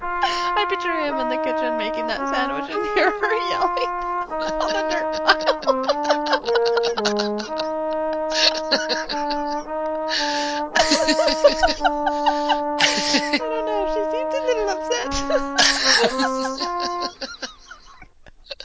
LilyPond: \new Staff \with { instrumentName = "trombone" } { \time 4/4 \tempo 4 = 112 f'2 dis'2 | cis'4 gis'4 f'2 | dis'2~ dis'8 c'8 d'4 | ais4 gis4 dis'2~ |
dis'4 d'4 dis'4 d'4 | dis'2 d'2~ | d'4 dis'2. | cis'4. c'16 ais16 c'4 f'4 | }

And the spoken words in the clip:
I picture him in the kitchen making that sandwich and hear her yelling on the dirt pile. I don't know. She seemed a little upset.